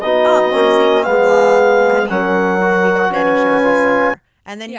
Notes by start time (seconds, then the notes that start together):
0.00 B3 D#4 F#4 D#5
0.52 A#3 C#4
1.03 G#3 B3 G#4 F5
2.09 F#3 C#4 A#4 F#5
2.61 F#4
3.09 C#4 B4 G#5
3.63 F4